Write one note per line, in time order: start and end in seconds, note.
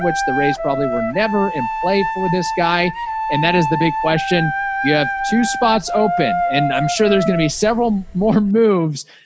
0.00 0.56 G5
0.56 1.12 E5
1.13 2.93 A5
2.93 3.06 A#5
3.06 4.14 A5
4.14 5.81 G5
5.86 6.95 F5
6.95 7.51 E5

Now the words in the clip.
which the Rays probably were never in play for this guy. And that is the big question. You have two spots open, and I'm sure there's going to be several more moves